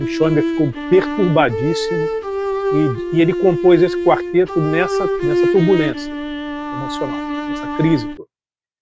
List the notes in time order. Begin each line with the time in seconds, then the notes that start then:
0.00 E4
0.74 D4
1.48 A4
2.22 G4
2.94 F4
4.47 G4
5.19 F4
5.55 D#4
5.93 D4